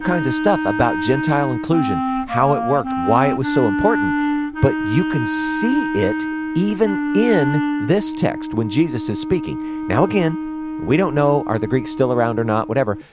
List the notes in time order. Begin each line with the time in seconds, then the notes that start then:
0.00 D#4
1.69 C4
2.27 A#3
2.83 C4
3.40 D4
4.52 D#4
6.82 D4
7.91 D#4